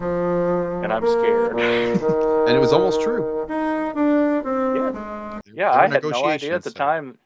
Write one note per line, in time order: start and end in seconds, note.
0.00 0.97 F3
1.00 1.50 A#3
1.51 2.00 A#2
2.00 3.47 D#3
3.48 3.95 D#4
3.95 4.43 D4
4.43 4.92 C4
4.93 5.41 G#3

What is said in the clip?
and I'm scared. and it was almost true. yes. Yeah, I had no idea at the so- time.